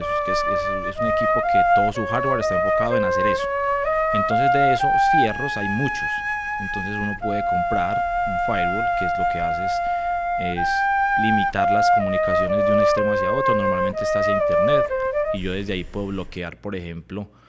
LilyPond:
\new Staff \with { instrumentName = "flute" } { \time 4/4 \tempo 4 = 125 d''2 dis''4 f''4 | cis''4 dis''4 c''4 cis''4 | dis''4 f''4 g''4 gis''4~ | gis''2. f''4~ |
f''1~ | f''2 g''2 | f''4 dis''4 d''4 c''4~ | c''4 dis''4 d''4 c''8 d''16 dis''16 | }